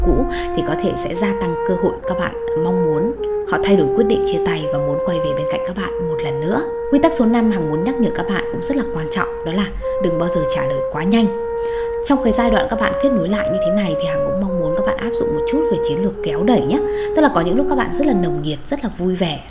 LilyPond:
\new Staff \with { instrumentName = "horn" } { \time 4/4 \tempo 4 = 104 f'2 ais'4. c''8 | ais'4. gis'8 g'2 | c''2 ais'2~ | ais'1~ |
ais'4 c''2 ais'4~ | ais'4 c''4 cis''4 dis''4 | cis''4 c''4 ais'2 | gis'2 fis'4 f'4 | }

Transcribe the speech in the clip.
cũ thì có thể sẽ gia tăng cơ hội các bạn mong muốn họ thay đổi quyết định chia tay và muốn quay về bên cạnh các bạn một lần nữa. Quy tắc số 5 hàng muốn nhắc nhở các bạn cũng rất là quan trọng, đó là đừng bao giờ trả lời quá nhanh trong cái giai đoạn các bạn kết nối lại như thế này thì hằng cũng mong muốn các bạn áp dụng một chút về chiến lược kéo đẩy nhé tức là có những lúc các bạn rất là nồng nhiệt, rất là vui vẻ